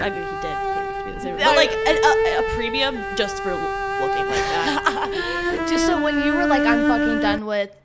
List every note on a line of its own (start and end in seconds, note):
0.00 1.47 G4
1.47 2.95 A4
2.95 5.16 G4
5.16 5.54 F4
5.57 5.92 E4
5.92 7.39 D4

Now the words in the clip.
I mean, he did pay me to be in the same room, but like a, a, a premium just for looking like that. Just so when you were like, I'm fucking done with